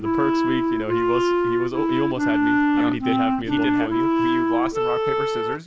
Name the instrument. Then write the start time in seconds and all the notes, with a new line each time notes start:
clarinet
0.00 E4
0.86 F4
1.70 E4
2.15 D4
2.98 C4
3.46 D4
3.87 E4
4.72 A4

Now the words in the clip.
the Perkz week you know he was he was he almost had me I mean he did have me at he one did have point you. You lost in rock paper scissors.